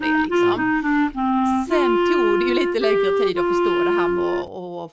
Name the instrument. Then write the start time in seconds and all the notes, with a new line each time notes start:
clarinet
0.00 D#4
0.28 F4
0.55 D#4
0.82 D4
1.13 C4
1.67 F4
2.78 G4
3.33 F4